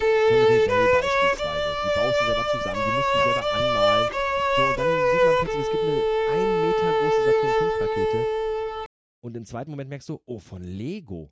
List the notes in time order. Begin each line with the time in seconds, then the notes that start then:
0.00 A4
0.68 B4
1.01 C#5
1.38 D5
2.74 C#5
3.41 D5
4.12 C#5
4.77 B4
5.45 A4